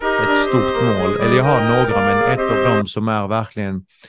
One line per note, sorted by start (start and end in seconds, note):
0.00 0.25 D#4
0.00 0.96 G4
0.00 0.46 A#4
0.00 1.42 D#5
0.26 0.49 D4
0.46 0.73 C4
0.46 1.17 C5
0.73 0.93 A#3
0.93 1.17 G#3
0.93 1.43 G#4
1.17 1.41 G3
1.17 1.41 D5
1.41 1.88 D#3
1.41 2.14 A#4
1.41 1.87 D#5
1.41 1.89 G5
1.87 2.35 A#3
1.87 2.34 D5
1.87 2.35 F5
2.15 2.36 G#4
2.35 2.81 C4
2.35 2.81 G4
2.35 2.81 C5
2.35 2.81 D#5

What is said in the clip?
ett stort mål, eller jag har några, men ett av dem som är verkligen